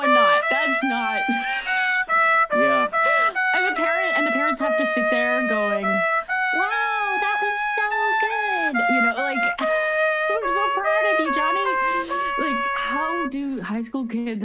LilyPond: \new Staff \with { instrumentName = "trumpet" } { \time 4/4 \tempo 4 = 144 d''4 e''4 g''2 | fis''4 e''4 d''4 e''4 | fis''4 e''2 dis''4~ | dis''2 e''4 fis''4 |
gis''2. a''4 | gis''4 f''4 fis''8 f''8 dis''4~ | dis''4 cis''4 dis''4 cis''4 | c''4 cis''2. | }